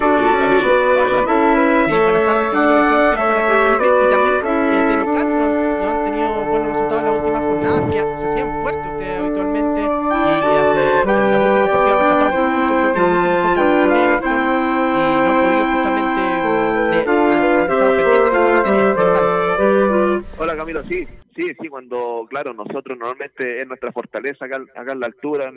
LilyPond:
<<
  \new Staff \with { instrumentName = "trumpet" } { \time 4/4 \tempo 4 = 95 d''2 e''2 | fis''4 e''4 d''4 e''4 | fis''1~ | fis''1 |
g''8 a''4 g''2~ g''8~ | g''8 a''4 g''8 f''8 g''4.~ | g''2. f''4 | e''4 f''8 e''8 d''2 | }
  \new Staff \with { instrumentName = "flute" } { \time 4/4 a'4 b'4 a'8 b'8 cis''4 | d''4 cis''4 b'4 a'4~ | a'1~ | a'2.~ a'8 d''8~ |
d''4 c''8 b'4 d''4 c''8~ | c''4. b'4 c''4.~ | c''2~ c''8 b'8 a'8 b'8 | c''2. b'4 | }
  \new Staff \with { instrumentName = "clarinet" } { \time 4/4 fis'2 e'4 a'4~ | a'4. g'8 fis'4 e'4 | d'1~ | d'1 |
e'8 fis'4 g'4. d'8 e'8~ | e'8 f'2 e'4.~ | e'2. f'4 | g'4 f'8 g'8 a'4 g'8 f'8 | }
  \new Staff \with { instrumentName = "bassoon" } { \time 4/4 d'8 cis'8 b4 cis'4 a4 | d'4 a4 b4 cis'4 | d'2 d2~ | d2~ d8 d'4.~ |
d'8 d4 g4 b4 c'8~ | c'8 f4 d'4 c'4.~ | c'2 a4 d'4 | c'8 ais8 a8 g8 f4 g4 | }
>>